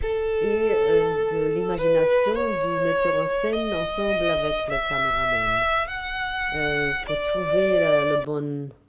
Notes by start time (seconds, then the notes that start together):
0.02 A4
1.78 B4
2.35 C#5
3.52 D#5
4.70 E5
5.87 F#5
7.06 D5